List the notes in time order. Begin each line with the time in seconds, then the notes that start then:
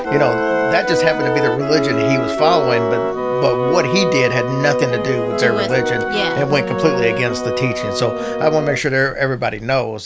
0.00 A3 E4 C5 F#5
0.81 B3 D#4 B4
1.20 A4
1.58 C#4 E4 G#4 E5
2.36 A#3 C#4 F#4
3.13 B3 D#5
4.88 G#3 G#4
5.29 E5
5.68 D#3 F#4 F#5
6.11 E3
6.45 F#3 A#3 C#5
7.23 B2 B3 D#5
8.03 A#3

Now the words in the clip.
you know that just happened to be the religion he was following, but but what he did had nothing to do with their with- religion. yeah. and went completely against the teaching. So I want to make sure that everybody knows